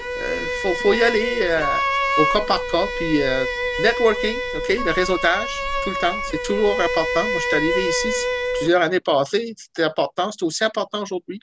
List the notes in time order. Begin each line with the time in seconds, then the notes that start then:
0.00 B4
1.61 C#5
2.35 B4
4.76 C#5
6.30 B4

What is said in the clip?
il euh, faut, faut, y aller euh, au cas par cas, puis euh, networking, OK, le réseautage, tout le temps, c'est toujours important. Moi, je suis arrivé ici plusieurs années passées, c'était important, c'est aussi important aujourd'hui.